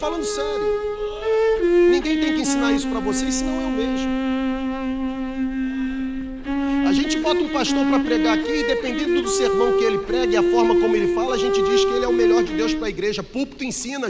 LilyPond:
\new Staff \with { instrumentName = "viola" } { \time 4/4 \tempo 4 = 149 gis'2. a'4 | f'4 dis'4 cis'4 c'4~ | c'1~ | c'1 |
cis'4. dis'8 f'8 dis'8 cis'4 | dis'4 ais'4 dis'8 f'8 g'4~ | g'4 f'2. | g'2 f'4 dis'4 | }